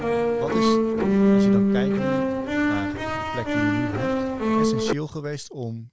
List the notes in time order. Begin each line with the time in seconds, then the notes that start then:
0.00 A#3
0.50 A3
1.01 G3
1.97 C4
2.46 D4
2.96 D#4
3.45 D4
3.95 C4
4.40 A3